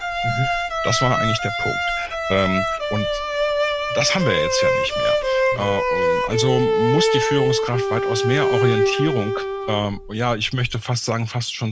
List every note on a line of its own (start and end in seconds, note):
0.00 0.69 F5
0.69 1.38 E5
1.38 2.07 F5
2.10 2.79 E5
2.79 4.18 D5
4.18 4.88 C5
4.89 5.22 D5
5.22 5.57 C5
5.59 6.29 B4
6.30 7.70 A4
7.71 9.81 G4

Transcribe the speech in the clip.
Mhm. Das war eigentlich der Punkt. Ähm, und das haben wir jetzt ja nicht mehr. Äh, also muss die Führungskraft weitaus mehr Orientierung, ähm, ja, ich möchte fast sagen, fast schon